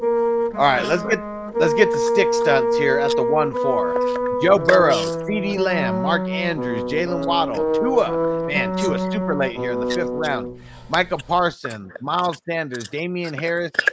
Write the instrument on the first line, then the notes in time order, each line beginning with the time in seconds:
bassoon
0.00 A#3
0.52 G#3
1.53 A#3
3.50 B3
4.54 E3
5.55 F#3
6.54 B2
7.03 C#3
7.53 D#3
8.04 E3
8.52 F#3
9.53 B2